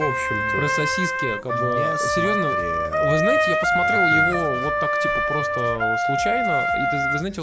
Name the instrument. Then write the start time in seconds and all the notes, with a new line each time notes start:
trumpet
0.00 C5
1.48 D5
2.91 D#5
3.63 F5
4.32 D5
5.79 F5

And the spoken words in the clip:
общем-то. Про сосиски, как бы. Не серьезно, смотрел. вы знаете, я посмотрел да, его надо. вот так, типа, просто случайно. И вы знаете,